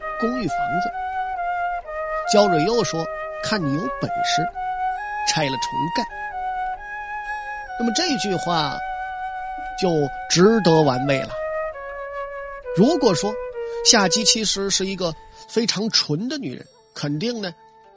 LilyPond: \new Staff \with { instrumentName = "flute" } { \time 4/4 \tempo 4 = 133 dis''4 f''4 fis''4 f''4 | dis''4 f''4 dis''2 | cis''4 f''4 fis''4 gis''4 | ais''4. gis''8 fis''4 gis''4~ |
gis''4 fis''2.~ | fis''2. gis''4 | fis''8 e''8 dis''4 cis''2 | b'2 ais'4 b'4 | }